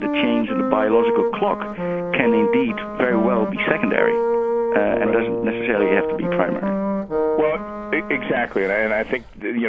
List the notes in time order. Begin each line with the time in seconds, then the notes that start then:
0.00 D4
0.47 C4
0.88 A#3
1.31 G#3
1.76 F3
2.20 A#3
2.67 G#3
3.08 G3
3.54 G#3
3.95 A#3
4.86 A#2
5.74 D#3
6.21 F3
6.60 G3
7.09 D#3
7.54 G#3